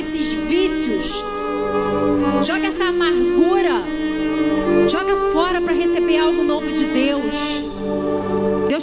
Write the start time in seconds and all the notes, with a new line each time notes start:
0.00 D#4
1.09 G#4
2.20 C#4
2.45 D#4
2.76 F4
3.83 D#4
4.65 F4
4.90 G4
5.49 F4
6.58 D#4
7.16 D4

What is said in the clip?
esses vícios. Joga essa amargura. Joga fora para receber algo novo de Deus. Deus